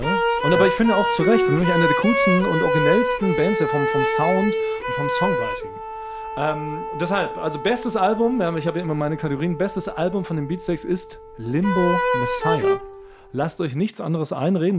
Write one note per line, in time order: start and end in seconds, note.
0.02 0.39 A#4
0.39 0.79 B4
0.83 1.19 A#4
1.19 1.59 F#4
1.63 2.02 B4
2.02 2.40 C#5
2.40 3.20 B4
3.20 4.80 A4
4.81 5.59 B4
5.59 11.59 A4
11.63 12.40 B4
12.40 12.60 A4
12.61 12.81 G4